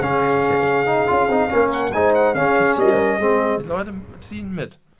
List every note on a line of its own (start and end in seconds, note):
0.00 1.06 C#3
0.00 0.85 C#4
0.00 1.50 G#4
0.00 1.71 F5
0.85 1.07 D#4
1.07 1.28 C#4
1.07 1.28 F4
1.28 1.49 C4
1.28 1.49 D#4
1.49 1.93 A#3
1.49 1.91 C#4
1.49 1.93 A#4
1.72 1.92 F#5
1.92 2.34 G#3
1.92 2.35 D#4
1.92 2.37 C5
1.92 2.13 G#5
2.14 2.34 F#5
2.34 2.76 C#4
2.34 3.20 C#4
2.34 2.78 G#4
2.34 2.76 F5
2.76 3.18 G3
2.76 3.19 A#4
2.76 3.62 D#5
3.18 3.61 G#3
3.18 3.62 C4
3.18 3.61 G#4